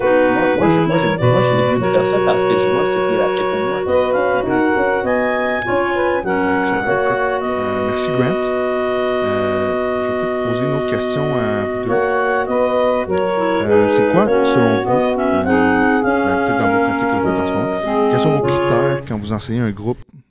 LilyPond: <<
  \new Staff \with { instrumentName = "clarinet" } { \time 4/4 \tempo 4 = 101 b'4. cis''8 d''4 cis''4~ | cis''2~ cis''8 dis''8 f''8 fis''8~ | fis''8 gis''2 fis''4.~ | fis''8 dis''2.~ dis''8~ |
dis''1 | fis''4 dis''4 cis''4 b'4 | cis''4 dis''8 e''8 fis''4 f''4~ | f''4 dis''2 cis''4 | }
  \new Staff \with { instrumentName = "saxophone" } { \time 4/4 fis'4 gis'8 ais'8 b'4 ais'4~ | ais'2~ ais'8 b'4 ais'8~ | ais'8 dis''4 cis''8 b'8 ais'4 cis''8~ | cis''8 b'2.~ b'8~ |
b'1 | cis''4 b'4 ais'4 gis'4 | fis'2 gis'2 | ais'2 gis'2 | }
  \new Staff \with { instrumentName = "clarinet" } { \time 4/4 dis'4 e'4 fis'2~ | fis'1~ | fis'4. f'4 cis'4 fis'8~ | fis'1~ |
fis'1~ | fis'2~ fis'8 e'8 dis'4 | cis'4 b8 cis'8 dis'4 cis'4~ | cis'2 c'4 f'4 | }
  \new Staff \with { instrumentName = "tuba" } { \time 4/4 b4 e4 b,4 fis4~ | fis2~ fis8 b8 cis'8 dis'8 | cis'8 b4 cis'4 fis4 ais8~ | ais8 b2.~ b8~ |
b1 | ais4 b4 fis4 gis4 | ais4 b4 c'4 cis'4 | ais4 fis4 gis4 cis4 | }
>>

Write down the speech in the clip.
moi, moi, je, moi, j'ai, moi, le goût de faire ça parce que je vois ce qu'il a fait pour moi. Mm-hmm. Excellent. Écoute, euh, merci, Grant. Euh, je vais peut-être poser une autre question à vous deux. c'est quoi, selon vous, ben, peut-être dans vos pratiques que vous faites en ce moment, quels sont vos critères quand vous enseignez un groupe